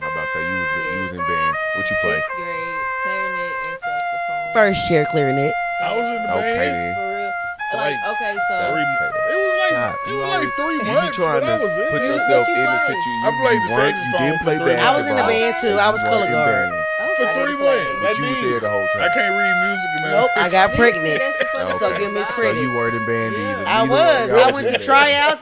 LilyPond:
\new Staff \with { instrumentName = "trumpet" } { \time 4/4 \tempo 4 = 79 c''4. cis''8 dis''4 c''4~ | c''4 f''2.~ | f''2 gis''4 f''4 | dis''4 cis''2 dis''4 |
f''4 ais''4 gis''4 fis''4~ | fis''4 f''4 dis''4 cis''4~ | cis''8 dis''8 f''4 fis''8 f''8 dis''4~ | dis''8 cis''2.~ cis''8 | }